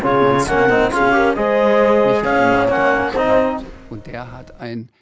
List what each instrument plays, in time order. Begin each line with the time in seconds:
0.00 cello C#3, trombone F4, horn G#4, clarinet C#5
0.46 cello A#3, trombone C#4, horn A#4, clarinet F#5
0.69 cello C4, trombone D#4
0.91 cello C#4, trombone F4, horn G#4, clarinet F5
1.11 trombone G4, horn A#4
1.35 cello G#3, trombone G#4, horn C5, clarinet D#5
2.22 cello C#4, horn C#5, clarinet F5
2.67 cello A#3, trombone C#4, clarinet F#5
3.12 cello C4, trombone D#4, horn C5, clarinet D#5